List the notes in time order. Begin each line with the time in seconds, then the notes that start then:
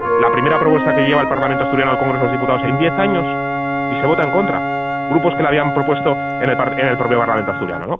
0.00 A#3 F4 A#4 C#5
0.63 C4 D#4 G#4 D#5
1.31 C#4 F5
2.64 C#3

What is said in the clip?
la primera propuesta que lleva el Parlamento asturiano al Congreso de los Diputados en diez años y se vota en contra. Grupos que la habían propuesto en el, en el propio Parlamento asturiano, ¿no?